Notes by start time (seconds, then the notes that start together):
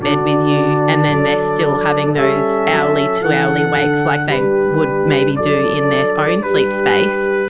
0.00 D3 D4 F#4 D5
1.04 F#3 A4
2.16 G3 C#4 E5
2.70 F#3
3.20 E3 D4 F#5
3.76 D3
4.26 G3 G4 B4
5.35 F#3 A4 D5
6.42 G3 G4 B4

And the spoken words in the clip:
bed with you and then they're still having those hourly, two hourly wakes like they would maybe do in their own sleep space,